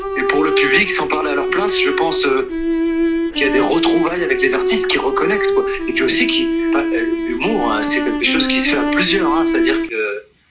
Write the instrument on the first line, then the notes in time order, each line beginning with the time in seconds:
viola
0.00 G4
0.84 F#4
2.49 E4
3.34 D4
3.71 E4
4.17 F#4
4.98 G4
5.79 E4
7.40 D4
8.24 C4
8.65 D4
9.06 E4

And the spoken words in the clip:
et, pour le public, sans parler à leur place, je pense euh, qu'il y a des retrouvailles avec les artistes qui reconnectent. Quoi. Et puis aussi, qui, euh, l'humour, hein, c'est quelque chose qui se fait à plusieurs. Hein, C'est-à-dire que